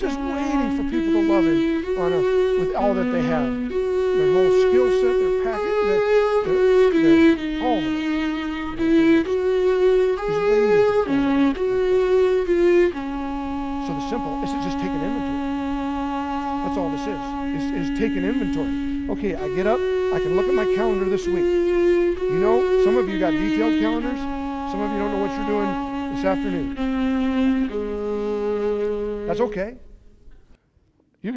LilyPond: \new Staff \with { instrumentName = "viola" } { \time 4/4 \tempo 4 = 65 cis'4 e'4 fis'4 b4 | fis'2 gis'4 fis'8 e'8 | dis'4. e'8 fis'4 gis'4 | cis'8 fis'4 f'8 cis'2~ |
cis'1~ | cis'4 fis'2 f'4 | fis'4 dis'4 cis'2~ | cis'4 c'4 gis2 | }